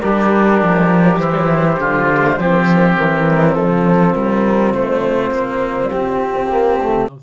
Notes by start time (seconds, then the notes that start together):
0.00 G3 D4 G4 A#4
0.61 F3
1.18 E3 E4 C5
1.79 D3 F4
2.37 F3 C4 G4
2.96 E3 A#4
3.54 F3 F4 A4
4.13 G3 A#4
4.74 A3 C5
5.30 A#3
5.90 C4 G4
6.50 A#3
6.80 A3